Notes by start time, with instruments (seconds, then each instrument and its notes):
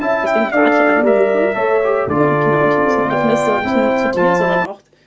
0.00 tuba C#4, trombone E4, horn E5, trumpet A5
0.26 trumpet G5
0.51 tuba D4, trombone A4, horn D5, trumpet F5
1.01 tuba G3, trombone A#4, trumpet E5
1.54 tuba A3, trombone A4, horn C#5
1.84 trombone G4
2.06 tuba D3, trombone F4, horn A4, trumpet D5
2.60 tuba D4
2.86 tuba C4
3.09 tuba B3, horn D5, trumpet G5
3.64 tuba C4, trombone E4, horn C5
4.14 tuba F3, trombone F4, trumpet A5
4.40 trombone E4